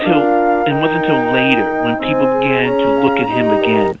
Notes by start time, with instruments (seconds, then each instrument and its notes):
0.00 bassoon D4, horn F4 A#4, flute F5
0.67 horn D#4, bassoon D#4, flute G5
1.98 bassoon C4, horn C5, flute G#5
2.30 horn G#4
2.62 bassoon C#4, horn C#5, flute A#5
2.96 horn F5
3.28 bassoon D#4, horn G4 D#5
3.61 horn A#4